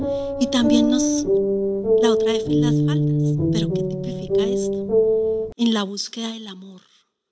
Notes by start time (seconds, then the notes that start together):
0.00 C#4
0.62 D4
1.25 G3
1.84 A3
2.46 D3
3.38 E3
3.68 F#3
4.29 G3
4.88 A3